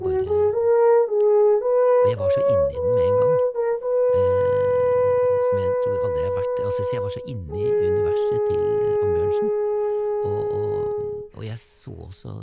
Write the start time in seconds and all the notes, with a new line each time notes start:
0.00 F#4
0.26 G#4
0.53 A#4
1.08 G#4
1.61 B4
2.16 C#5
2.73 B4
3.54 A#4
3.81 B4
7.48 G#4